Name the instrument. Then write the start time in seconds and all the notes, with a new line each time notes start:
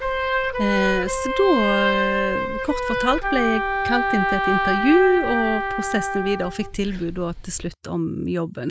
oboe
0.00 C5
0.53 B4
1.06 C5
2.68 B4
3.21 G4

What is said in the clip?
Eh, så da, eh, kort fortalt, ble jeg kalt inn til et intervju, og prosessen videre, og fikk tilbud da til slutt om jobben.